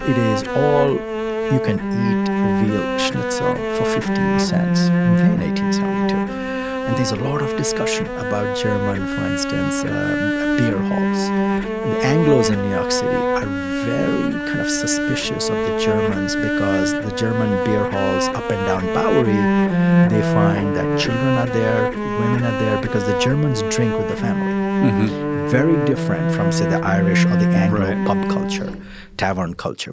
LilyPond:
\new Staff \with { instrumentName = "cello" } { \time 4/4 \tempo 4 = 67 c'8 b8 a4 g4 c'8 b8 | a8 g8 f4 g4 c'4 | a4 b4 cis'4 d'4 | g4 a4 b4 cis'4 |
d'4 a4 d'4 b4 | c'8 ais8 a8 g8 f8 e8 d8 c'8 | b8 gis8 c'8 b8 a4 g4 | d4 e4 f4 g4 | }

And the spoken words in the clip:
it is all you can eat veal schnitzel for 15 cents okay in 1872 and there's a lot of discussion about german for instance uh, beer halls. The Anglos in New York City are very kind of suspicious of the Germans because the German beer halls up and down Bowery, they find that children are there, women are there because the Germans drink with the family. Mm-hmm. Very different from, say, the Irish or the Anglo right. pub culture, tavern culture,